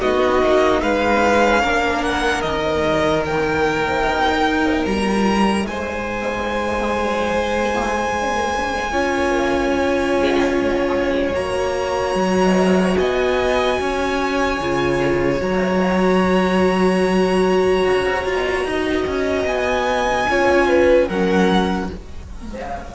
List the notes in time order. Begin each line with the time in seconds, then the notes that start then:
0.00 B3 D#4 F#4 D#5
0.42 A#3
0.81 G#3 B4 F5
1.61 A#3 D4 A#4
2.03 F#5
2.41 D#3 D#4 D#5
3.25 G5
4.06 D#4
4.85 G3 A#5
5.67 G#3 C5 G#5
8.91 C#4 F4 C#5
11.33 A#3 F#4 A#5
12.14 F#3
12.97 B3 D#5 G#5
13.79 C#4 C#5
14.60 C#3 F4
15.38 F#3 F#4 A#5
17.83 F#4
18.25 F4
18.65 D#4 D#5
19.06 C#4
19.44 B3 G#5
20.28 C#4 F4 C#5
20.67 B4
21.07 F#3 C#4 A#4 F#5